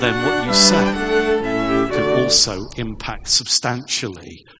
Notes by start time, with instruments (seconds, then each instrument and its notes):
0.00 viola D4, cello D4, violin F#4 F#5
0.45 cello G3, violin B4 E5
0.73 violin F#5
0.85 violin G5
0.93 cello A3, violin A4 F#5
1.40 cello A2, viola C#4, violin E5
1.67 violin G4
1.89 cello D3, viola A3, violin F#4 D5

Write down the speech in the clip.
then what you say can also impact substantially